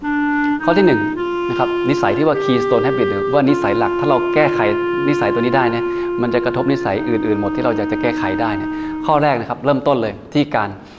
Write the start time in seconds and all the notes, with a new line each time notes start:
0.02 D4
0.58 D#4
1.15 F4
2.31 G4
3.45 F4
6.92 D#4